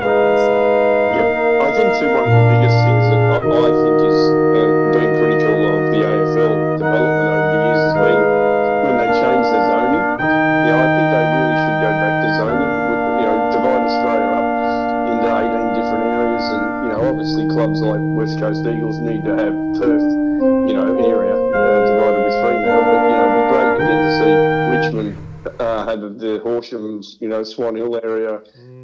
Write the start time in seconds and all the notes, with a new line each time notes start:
0.00 G#3 D#4 B4 F5
1.14 A#3 A#4
2.25 A#2 D4
2.85 G#4
3.39 D#3 A#3 F#4 D#5
6.79 D#4 A#4 F#5
7.94 G#3 B4 F5
9.04 A#3 D4 A#4
10.18 D#3 D#4 G5
12.44 A#3 D4 F5
16.97 D#3 D#4 G5
19.23 D#4
19.83 D4
20.38 C4 C5
20.95 A#3
21.52 G#3 F5
22.62 A#3 D4 A#4
23.78 D#3 A#3 G5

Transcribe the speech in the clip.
You know, so. Yep, I think too one of the biggest things that I, I think is uh, being critical of the AFL development over the years has been when they changed the zoning. Mm. You know, I think they really should go back to zoning. You know, divide Australia up into 18 different areas, and you know, obviously clubs like West Coast Eagles need to have Perth you know, area uh, mm. divided with Fremantle. But you know, it'd be great again to see Richmond uh, have the Horshams, you know, Swan Hill area, mm.